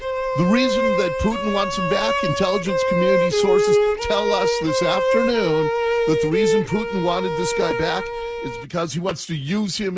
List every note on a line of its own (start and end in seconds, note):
0.00 1.31 C5
1.31 2.64 C#5
2.67 3.31 C5
3.31 3.97 G#4
3.97 4.64 A#4
4.66 5.31 C5
5.31 6.31 A#4
6.31 6.64 A4
6.67 8.64 A#4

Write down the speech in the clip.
the reason that Putin wants him back, intelligence community sources tell us this afternoon that the reason Putin wanted this guy back is because he wants to use him